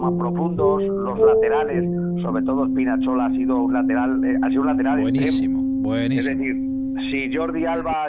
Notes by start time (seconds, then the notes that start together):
0.00 F3
0.57 G3
1.16 A3
1.71 F3
2.27 C4